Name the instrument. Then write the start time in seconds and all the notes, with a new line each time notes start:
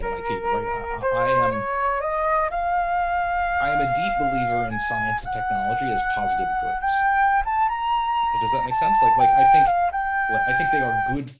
flute
0.01 A#4
1.01 C5
1.51 C#5
2.00 D#5
2.50 F5
4.70 G#5
5.24 F#5
6.81 G5
7.45 A5
7.69 A#5
8.69 A5
9.19 G5
9.66 F5
9.91 G5